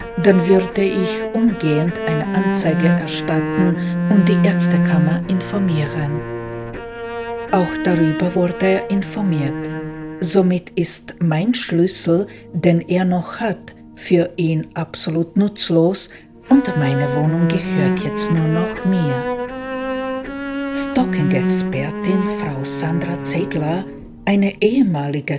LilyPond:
\new Staff \with { instrumentName = "cello" } { \time 4/4 \tempo 4 = 80 ais4 a4 ais8 a8 g8 f8 | dis4 f2 ais,4~ | ais,4 ais4 dis'4 ais4 | dis2 ais2~ |
ais1~ | ais2 b4 e8 fis8 | gis8 a8 b4 c'4 cis'4 | fis4 gis4 cis2 | }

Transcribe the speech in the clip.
dann würde ich umgehend eine Anzeige erstatten und die Ärztekammer informieren. Auch darüber wurde er informiert. Somit ist mein Schlüssel, den er noch hat, für ihn absolut nutzlos und meine Wohnung gehört jetzt nur noch mir. Stalking-Expertin Frau Sandra Zegler, eine ehemalige